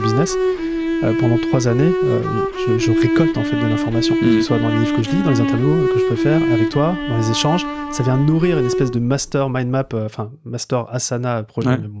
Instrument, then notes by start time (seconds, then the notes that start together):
viola
0.00 G4
0.27 F#4
0.57 E4
1.66 F#4
2.23 G4
2.54 F#4
2.79 E4
3.34 D4
3.92 E4
4.47 D4
5.03 C#4
5.58 F#4
6.15 E4
6.71 D4
8.40 F#4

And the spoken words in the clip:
business. Euh, pendant trois années, euh, je, je, récolte en fait de l'information, que ce mhm. soit dans les livres que je lis, dans les interviews que je peux faire avec toi, dans les échanges. Ça vient nourrir une espèce de master mind map, euh, enfin master asana projet, bon,